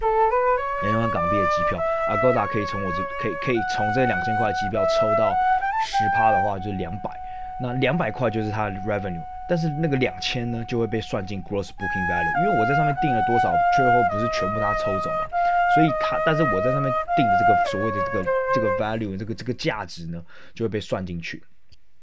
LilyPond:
\new Staff \with { instrumentName = "flute" } { \time 4/4 \tempo 4 = 102 a'8 b'8 cis''4 d''4 e''4 | cis''2 fis''2 | e''4 fis''8 g''16 a''16 g''4 fis''4~ | fis''1~ |
fis''1 | gis''4 f''4 fis''4 f''4 | dis''2 f''4 dis''4~ | dis''4 f''4 cis''4 c''4 | }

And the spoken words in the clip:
两千块港币的机票，Agoda 可以从我这可以可以从这两千块机票抽到 十趴的话就是两百，那两百块就是它的 revenue。但是那个两千呢，就会被算进 gross booking value，因为我在上面订了多少，最后不是全部他抽走嘛，所以他，但是我在上面订的这个所谓的这个这个 value，这个这个价值呢，就会被算进去。